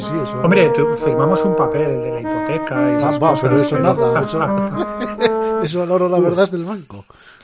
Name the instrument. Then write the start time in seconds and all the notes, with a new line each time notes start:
bassoon
0.00 G#3
0.49 A#3
0.98 D#3
2.22 D#4
2.73 D4
3.21 D#4
3.48 D4
3.71 C4
3.95 A#3
4.18 G#3
4.45 G3
4.72 G#3
5.17 A3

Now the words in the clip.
sí, eso... Hombre, firmamos un papel, el de la hipoteca y esas ah, va, cosas, pero eso nada, eso, eso no, la verdad es del banco.